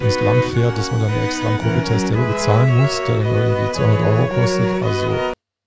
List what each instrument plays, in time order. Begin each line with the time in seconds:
0.00 cello B3, viola D#4, violin F#4 B4
0.52 cello A#3, viola C#4, violin F#5
1.06 cello B3, viola D#4, violin B4
1.58 cello E3, viola C#4, violin A#4
1.86 cello F#3
2.12 cello G#3, viola G#4, violin B4 E5
2.67 cello A#3, viola F#4, violin C#5
3.22 cello B3, violin B4 D#5
3.73 cello E3, viola G#4, violin C#5
4.29 cello F#3, viola F#4, violin A#4
4.82 cello B3, violin B4 D#5
5.09 violin A#4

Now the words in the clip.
ins Land fährt, dass man dann extra einen Covid-Test selber bezahlen muss, der dann irgendwie 200 Euro kostet. Also,